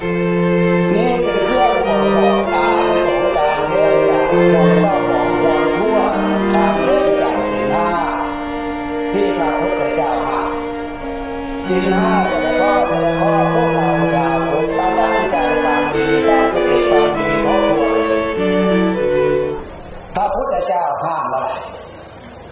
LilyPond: <<
  \new Staff \with { instrumentName = "violin" } { \time 4/4 \tempo 4 = 98 c''2 d''4 dis''4 | f''8 dis''8 d''4 c''2 | ais'2 dis''2 | f''1~ |
f''2. fis''4~ | fis''4 gis''2. | a''4 gis''4 fis''8 e''8 d''4 | e''8 d''8 cis''4 d''4 b'4 | }
  \new Staff \with { instrumentName = "violin" } { \time 4/4 a'2 ais'2 | c''4. ais'4. a'4 | f'2 dis'8 f'8 g'4 | c''4 ais'2.~ |
ais'1 | b'1 | c''4 b'4 a'4 gis'8 a'8 | b'4 a'2. | }
  \new Staff \with { instrumentName = "viola" } { \time 4/4 f'2. g'4 | f'4. g'16 gis'16 g'4 f'8 dis'8 | d'4. c'8 ais4 dis'4~ | dis'4 d'2.~ |
d'2 cis'2 | dis'4 e'2.~ | e'4 d'4 e'4 f'4 | e'2 d'8 e'8 fis'4 | }
  \new Staff \with { instrumentName = "cello" } { \time 4/4 f2 ais8 a8 g4 | a4 ais4 dis4 f4 | ais,4 ais8 gis8 g4 c'8 ais8 | gis4 ais2.~ |
ais2. fis4 | b4 e2. | a4 b4 c'4 b8 a8 | gis4 a4 fis4 d4 | }
>>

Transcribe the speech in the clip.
นี่เป็นเครื่องบอกบอกอานสงการเรื่องจากความเศร้าหมองความชั่วการเรื่องจากสิ่งห้าที่พระพุทธเจ้าห้ามสิ่งห้าแต่ละข้อแต่ละข้อพวกเราชาวพุทธตั้งใจฟังดีตั้งสติฟังดีทบทวนพระพุทธเจ้าห้ามอะไร